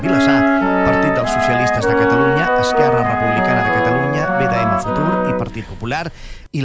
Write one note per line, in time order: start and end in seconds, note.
0.00 0.60 C#4
0.00 1.21 C#4
0.00 0.60 G#4
0.00 0.63 E5
0.60 1.20 F#3
0.60 1.20 A4
0.60 1.23 D#5
1.21 1.80 G#3
1.21 1.81 B3
1.21 1.81 G#4
1.21 1.52 E5
1.52 1.80 D#5
1.80 2.41 A#3
1.80 2.41 C#4
1.80 3.02 F#4
1.80 2.41 C#5
2.43 4.25 B3
2.43 2.72 B3
2.43 3.62 D#5
2.72 3.02 A#3
3.02 3.33 G#3
3.02 4.22 G#4
3.35 3.65 F#3
3.62 4.26 E3
3.62 4.83 C#5
4.22 4.84 F#3
4.22 4.85 A#3
4.22 4.52 F#4
4.54 4.82 E4
4.82 5.45 B2
4.82 5.46 F#3
4.82 5.42 D#4
4.82 5.46 B4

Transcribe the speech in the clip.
Vilassar, Partit dels Socialistes de Catalunya, Esquerra Republicana de Catalunya, BDM Futur i Partit Popular i